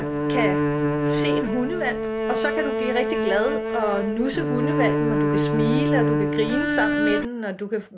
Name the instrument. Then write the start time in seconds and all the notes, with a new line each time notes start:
cello
0.00 D3
1.45 A3
4.33 D3
6.49 D4